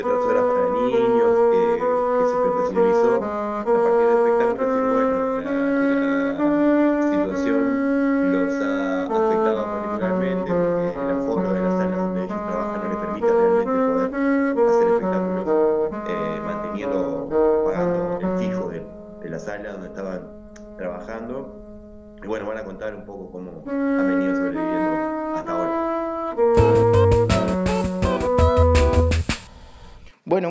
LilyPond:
\new Staff \with { instrumentName = "bassoon" } { \time 4/4 \tempo 4 = 66 b4 ais4 b4 ais8 gis8 | ais4 c'4 cis'4 d'4 | cis'2 a8 gis8 fis8 f8 | cis8 fis4 gis4 ais8 c'8 cis'8 |
ais8 fis8 dis8 gis4 cis8 dis8 f8 | fis8 gis2.~ gis8~ | gis2 cis'4 dis'4 | e'4 ais4 fis4 b4 | }